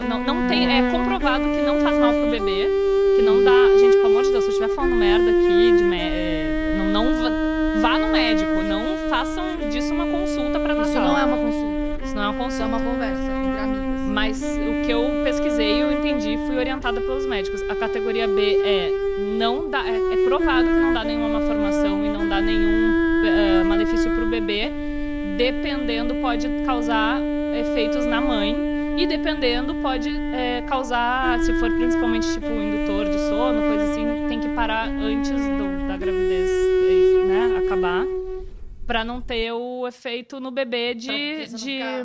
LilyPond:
\new Staff \with { instrumentName = "viola" } { \time 4/4 \tempo 4 = 50 b4 d'4 g'2 | f'4 dis'2. | d'2 c'2 | d'2 g'2~ |
g'8 fis'8 e'8 d'4 e'4.~ | e'8 d'2.~ d'8~ | d'2 e'4 d'4~ | d'4 cis'4 fis'2 | }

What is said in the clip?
Ó, não, não tem. Boa. É comprovado que não faz mal pro bebê. Que não Uhum. dá. Gente, pelo amor de Deus, se eu estiver falando merda aqui, de mé- é, não, não vá, no médico. Não façam disso uma consulta para Natal. Isso não é uma consulta. Isso não é uma Isso é consulta. uma conversa entre amigas. Mas o que eu pesquisei, eu entendi, fui orientada pelos médicos. A categoria B é não dá, é, é provado que não dá nenhuma malformação e não dá nenhum eh, malefício para o bebê. Dependendo, pode causar efeitos na mãe. E dependendo, pode eh, causar, se for principalmente tipo indutor de sono, coisa assim, tem que parar antes do- da gravidez eh, né, acabar. Pra não ter o efeito no bebê de, de